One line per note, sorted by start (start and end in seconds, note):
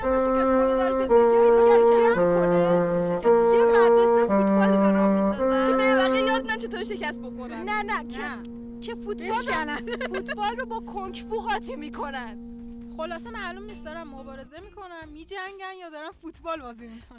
0.02 1.08 C4
1.08 2.14 A#3
2.14 3.21 F3
3.22 4.27 A#3
4.27 5.34 G3
5.37 6.40 C4
6.40 14.44 A#3